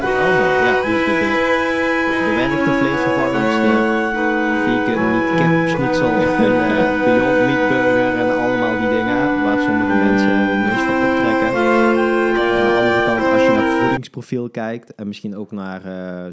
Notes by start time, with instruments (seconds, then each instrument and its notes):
0.00 double bass D#4, clarinet F#4 F#5, violin B4
0.82 double bass E4, clarinet E4 G#5
2.11 double bass D#4
2.49 double bass C#4, violin C#5
2.92 double bass B3
3.32 double bass A3, clarinet F#5
4.13 clarinet D#4, violin B4
4.54 double bass G#3
4.94 double bass F#3, clarinet E4 G#5
5.33 double bass E3
5.77 double bass B3, clarinet D#4 F#5
9.04 clarinet D4
9.87 double bass G3, clarinet G5
10.70 double bass C4, clarinet E4, violin C5
11.53 double bass A3, clarinet F4 F5
11.95 clarinet G5
12.35 double bass A#3, violin D5
13.14 double bass C4, clarinet E4, violin C5
13.58 violin A#4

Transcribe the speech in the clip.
Oh, mooi. Ja, dus de, de bewerkte vleesvervangers, de vegan niet kip schnitzel en eh, Beyond Meat burger en allemaal die dingen waar sommige mensen neus voor optrekken. En aan de andere kant, als je naar voedingsprofiel kijkt en misschien ook naar uh,